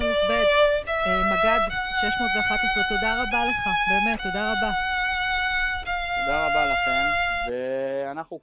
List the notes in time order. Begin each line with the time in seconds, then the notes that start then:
0.00 D5
0.86 E5
1.69 F#5
3.31 G#5
4.18 F#5
5.85 F5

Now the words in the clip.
אלוף ב', אה, מג"ד 611, תודה רבה לך, באמת, תודה רבה. תודה רבה לכם, ואנחנו